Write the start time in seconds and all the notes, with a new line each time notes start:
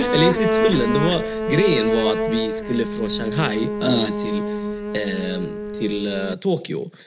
0.00 B3
0.34 A3
0.75 G#3
1.12 A3
2.61 G#3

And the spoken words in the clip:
Eller inte i tullen. Det var, grejen var att vi skulle från Shanghai över till, eh, till eh, Tokyo.